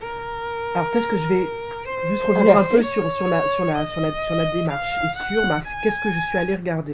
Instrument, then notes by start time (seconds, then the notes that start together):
violin
0.00 A#4
1.85 C5
2.81 C#5
3.74 D#5
4.70 F5
5.15 F#5
5.64 G#5